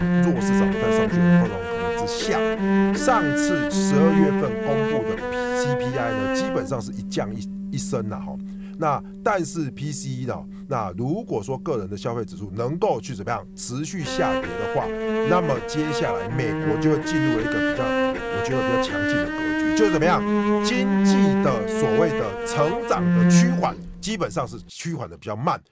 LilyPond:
\new Staff \with { instrumentName = "cello" } { \time 4/4 \tempo 4 = 81 f8 g8 a8 f8 ais4 a8 g8 | d'4 g4 a4 b4 | c'4 g2.~ | g1~ |
g2. c'8 ais8 | a4 ais4 dis4 dis'8 d'8 | c'8 ais8 c'8 d'8 dis'4 gis4 | g4 a4 ais4 f4 | }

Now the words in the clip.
弱势，涨不太上去的状况之下，上次十二月份公布的 CPI 呢，基本上是一降一一升了哈。那但是 PCE 呢，那如果说个人的消费指数能够去怎么样持续下跌的话，那么接下来美国就会进入了一个比较，我觉得比较强劲的格局，就是怎么样，经济的所谓的成长的趋缓，基本上是趋缓的比较慢。